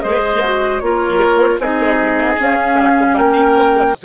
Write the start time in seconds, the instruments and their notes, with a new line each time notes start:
0.00 bassoon G#3, clarinet G#4, oboe C5, flute D#5
0.43 clarinet F#4
0.79 bassoon A#3, clarinet F4, flute C#5
0.85 oboe A#4
1.59 bassoon C4, clarinet D#4, oboe G#4, flute D#5
2.38 clarinet C#4, bassoon C#4, flute F5
3.16 bassoon A#3, oboe A#4, flute G5